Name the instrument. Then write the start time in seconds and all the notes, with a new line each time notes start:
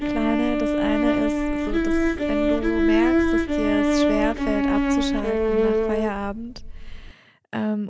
viola
0.00 D4
1.73 E4
2.18 D4
2.62 E4
3.47 D4
4.37 C#4
5.23 A3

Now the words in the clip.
kleine. Das eine ist so, dass wenn du merkst, dass dir es schwerfällt, abzuschalten nach Feierabend, ähm,